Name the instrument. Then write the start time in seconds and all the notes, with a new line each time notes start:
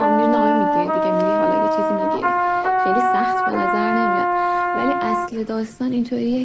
trombone
0.00 D4
0.86 D#4
2.22 F4
2.64 F#4
3.54 F4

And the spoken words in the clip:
نامه, نامه می‌گیری دیگه میری حالا یه چیزی می‌گیری. خیلی سخت به نظر نمیاد. ولی اصل داستان اینطوریه